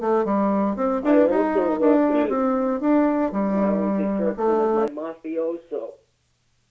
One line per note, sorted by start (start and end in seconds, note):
0.00 0.24 A3
0.24 0.76 G3
0.76 1.01 C4
1.03 1.29 D4
1.29 1.80 D#4
1.80 2.28 D4
2.28 2.80 C4
2.80 3.31 D4
3.31 4.34 G3
4.36 4.88 A3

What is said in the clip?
I also, uh, I always refer to him as my mafioso.